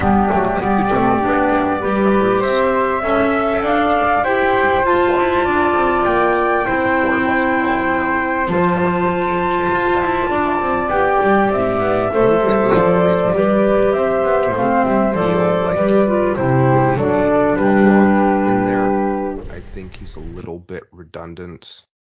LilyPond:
<<
  \new Staff \with { instrumentName = "flute" } { \time 4/4 \tempo 4 = 99 g'4 d''2. | e''2 f''4 g''4 | a''2 g''2~ | g''2 a''2~ |
a''2 g''4 e''4~ | e''4 d''2 e''4 | f''8 e''8 d''2 c''4 | d''4 b'2. | }
  \new Staff \with { instrumentName = "flute" } { \time 4/4 d'4 g'2 b'4 | c''4 e''4 d''4 c''4~ | c''4 d''2 c''4~ | c''1~ |
c''4 d''2. | c''2 b'4 c''4~ | c''2 b'4 g'4 | a'4 g'2. | }
  \new Staff \with { instrumentName = "clarinet" } { \time 4/4 b8 a8 b8 c'8 d'4 g'4~ | g'4 a'2 g'4 | f'2. e'4~ | e'2 f'2~ |
f'2 g'2 | a'2 g'2 | c'4 a'4 g'8 f'8 e'4 | d'1 | }
  \new Staff \with { instrumentName = "double bass" } { \time 4/4 g8 fis8 g8 a8 b4 g4 | c'4 cis'4 d'4 e'4 | f'8 e'8 d'8 c'8 ais4 c'4~ | c'2 f2 |
f'8 e'8 d'8 c'8 b8 g8 c'8 b8 | a8 g8 f4 g4 c'8 b8 | a8 g8 f4 g4 c4 | fis4 g2. | }
>>